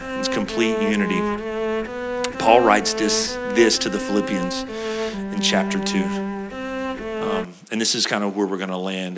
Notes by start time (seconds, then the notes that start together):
0.00 C4
0.47 A3
0.94 G#3
1.38 A3
1.86 B3
2.33 C4
2.79 A3
3.26 B3
3.74 C4
4.67 A3
5.12 G3
6.51 C4
6.99 A3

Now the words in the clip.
It's complete unity. Paul writes this, this to the Philippians in chapter 2. Um, and this is kind of where we're going to land.